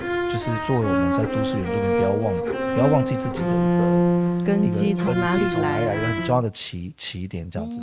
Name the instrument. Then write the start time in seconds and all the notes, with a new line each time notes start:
double bass
0.00 F4
0.40 D#4
0.82 C#4
1.24 C4
1.64 A#3
2.52 C4
3.37 F3
5.06 F4
5.90 E4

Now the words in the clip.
就是作为我们在都市原住民不要忘不要忘记自己的一个根基从哪里来，一个很重要的起起点这样子。